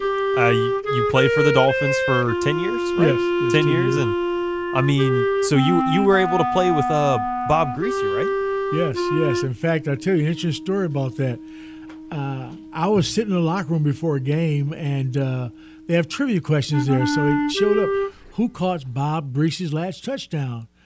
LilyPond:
\new Staff \with { instrumentName = "clarinet" } { \time 4/4 \tempo 4 = 106 g'4. gis'8 ais'4 c''4 | f'1~ | f'8. g'4 c'4 b4~ b16~ | b4.~ b16 g'2 f'16~ |
f'8. dis'2.~ dis'16~ | dis'1~ | dis'1~ | dis'4. d'16 c'16 d'4 g'4 | }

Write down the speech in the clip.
uh, you, you played for the Dolphins for 10 years, right? Yes. yes 10, 10 years. years. And I mean, so you you were able to play with uh, Bob Griese, right? Yes, yes. In fact, I'll tell you an interesting story about that. Uh, I was sitting in the locker room before a game, and uh, they have trivia questions there. So it showed up who caught Bob Griese's last touchdown.